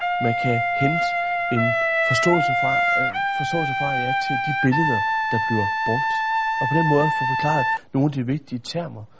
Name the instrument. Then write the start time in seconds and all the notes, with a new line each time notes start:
trumpet
0.00 F5
1.56 E5
2.32 F5
3.13 G5
4.70 A5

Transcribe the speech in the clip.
man kan hente en forståelse fra, øh, forståelse fra ja, til de billeder, der bliver brugt. Og på den måde få forklaret nogle af de vigtige termer,